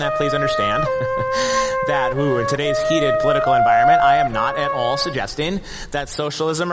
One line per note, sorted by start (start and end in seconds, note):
0.00 0.85 D#5
0.85 2.14 C5
2.14 2.57 C#5
2.61 3.44 D#5
3.44 4.29 F5
4.31 5.17 C#5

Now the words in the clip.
that, please understand that ooh, in today's heated political environment, I am not at all suggesting that socialism